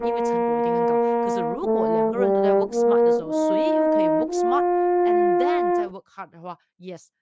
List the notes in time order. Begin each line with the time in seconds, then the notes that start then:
0.00 A#3
1.62 A3
2.14 G3
2.68 A#3
3.21 D#4
4.27 F4